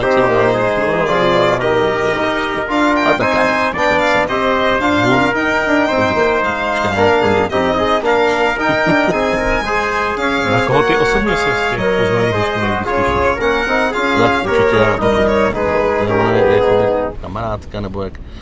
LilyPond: <<
  \new Staff \with { instrumentName = "violin" } { \time 4/4 \tempo 4 = 112 c''2 d''4 dis''4~ | dis''4 f''8 g''8 gis''4 g''8 f''8 | dis''4 f''4 g''2 | f''2 dis''4 f''4 |
g''4 gis''2 f''4 | fis''4 f''4 dis''2 | cis''4 fis''4 f''4 cis''4 | dis''8 cis''8 b'4 ais'8 gis'4. | }
  \new Staff \with { instrumentName = "trumpet" } { \time 4/4 g'4 gis'2 ais'4~ | ais'2 c''4 d''4 | c''4. ais'4. c''4~ | c''4 ais'8 gis'8 g'8 dis'8 ais'4~ |
ais'4 gis'8 ais'8 c''4 cis''4~ | cis''2. c''4 | gis'4 ais'4 gis'4 ais'4 | dis'4 gis'4 g'4 dis'4 | }
  \new Staff \with { instrumentName = "trombone" } { \time 4/4 dis'2 f'4 g'4~ | g'4 f'4 dis'4 d'4 | g'4 f'4 dis'2~ | dis'4 d'4 dis'8 gis'8 d'4 |
dis'2 gis'2 | fis'4 gis'4 ais'4 gis'8 fis'8 | f'4 cis'8 dis'8 f'4 g'8 gis'8 | ais'4 dis'4 cis'8 b4. | }
  \new Staff \with { instrumentName = "bassoon" } { \time 4/4 c'8 ais8 gis4 f4 dis4 | dis'4 d'4 c'4 b4 | c'4 d'4 dis'8 d'8 c'8 ais8 | gis4 ais4 c'4 ais4 |
dis'8 d'8 c'4 gis4 cis'8 c'8 | ais4 gis4 fis4 gis4 | cis4 ais8 c'8 cis'4 ais8 gis8 | g4 gis4 dis4 gis,4 | }
>>